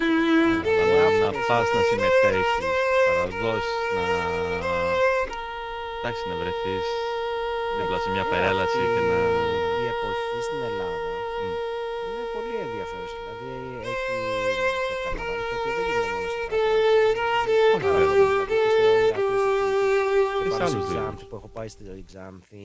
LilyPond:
\new Staff \with { instrumentName = "violin" } { \time 4/4 \tempo 4 = 91 e'4 a'4 ais'4 c''8 ais'8 | c''4 ais'2 c''4 | ais'1~ | ais'1~ |
ais'1~ | ais'4 c''2 ais'4~ | ais'4 a'4 ais'8 a'8 g'4 | a'4 g'2. | }